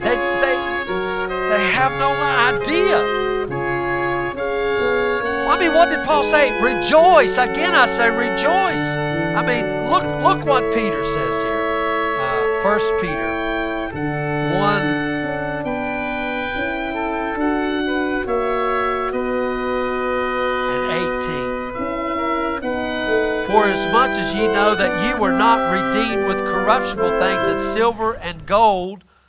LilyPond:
<<
  \new Staff \with { instrumentName = "oboe" } { \time 4/4 \tempo 4 = 69 cis''4. dis''8 f''4 dis''4 | cis''4 f''4 fis''4 gis''4 | fis''1 | e''2. g''4 |
fis''2 g''2 | fis''4 e''4 dis''2~ | dis''4 e''4 fis''4 g''4 | fis''4 e''4 d''4 c''4 | }
  \new Staff \with { instrumentName = "oboe" } { \time 4/4 gis'4 ais'8 c''8 cis''4 c''4 | gis'4 cis''2 b'4 | a'2.~ a'8 b'8 | cis''1 |
a'2 b'4. a'8~ | a'8 b'8 cis''4 b'2~ | b'4. ais'8 b'2 | c''8 d''8 g'4. f'8 e'4 | }
  \new Staff \with { instrumentName = "horn" } { \time 4/4 f'4 fis'4 gis'4. fis'8 | f'4 gis'4 cis'4 dis'8 f'8 | fis'8 cis'4. d'2 | e'2 a'4 e'4 |
d'2. e'4 | fis'1~ | fis'4 e'4 dis'4 e'4~ | e'8 d'8 c'4 b4 c'8 e'8 | }
  \new Staff \with { instrumentName = "tuba" } { \time 4/4 cis'4 fis4 cis4 gis4 | cis4 cis'8 b8 ais4 gis4 | fis2 d8 e8 fis8 d8 | a1 |
d4 d'8 cis'8 b4 cis'4 | d'4 ais4 b2~ | b4 cis'4 b8 a8 g4 | a8 b8 c'4 g4 a8 g8 | }
>>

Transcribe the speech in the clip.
They, they, they have no idea. Well, I mean, what did Paul say? Rejoice. Again, I say rejoice. I mean, look, look what Peter says here. Uh, 1 Peter 1 and 18. For as much as ye know that ye were not redeemed with corruptible things as silver and gold